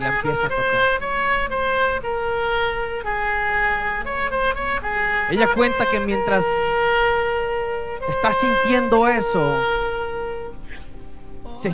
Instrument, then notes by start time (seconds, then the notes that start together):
oboe
0.00 G#4
0.23 A#4
0.49 C5
1.00 C#5
1.50 C5
2.03 A#4
3.04 G#4
4.05 C#5
4.30 C5
4.54 C#5
4.82 G#4
5.35 A#4
5.55 C5
6.10 A#4
8.00 C5
9.00 A#4